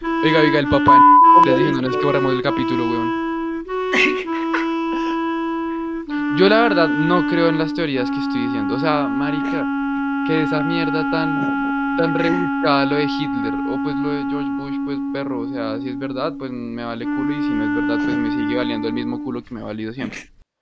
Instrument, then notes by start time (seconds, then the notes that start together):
clarinet
0.01 E4
0.61 D4
1.20 E4
1.83 F#4
2.43 E4
3.65 F#4
4.23 E4
6.06 D4
7.89 C#4
17.00 D4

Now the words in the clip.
oiga, oiga, el papá les diciéndoles dice, que borramos el capítulo, weón. Yo la verdad no creo en las teorías que estoy diciendo. O sea, marica, que esa mierda tan tan rebuscada lo de Hitler o pues lo de George Bush, pues perro, o sea, si es verdad, pues me vale culo y si no es verdad, pues me sigue valiendo el mismo culo que me ha valido siempre.